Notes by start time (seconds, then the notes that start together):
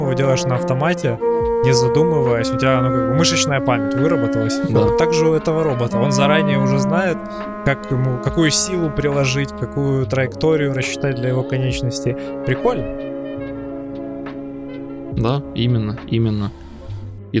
0.00 F3
1.19 A#3
2.35 C4
3.52 C#4
4.72 A#3
5.32 G#3
5.89 G3
7.06 G#3
10.30 C#3